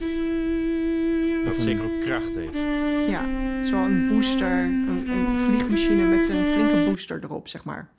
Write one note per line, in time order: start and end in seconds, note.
0.00 2.53 E4
2.53 3.16 D4
3.17 5.06 C4
5.06 5.69 B3
5.71 6.31 E4
6.31 6.94 D4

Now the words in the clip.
Dat een- zeker ook kracht heeft. ja. Het is wel een booster, een, een vliegmachine met een flinke booster erop, zeg maar.